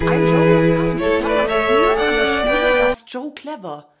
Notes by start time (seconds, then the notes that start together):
0.00 E3 E4 G#4 B4
0.97 A3 A4 C#5
1.23 B4 D5
1.48 A4 C#5 E5
1.96 D4 D5 F#5
2.19 C#4
2.45 B3 B4 G5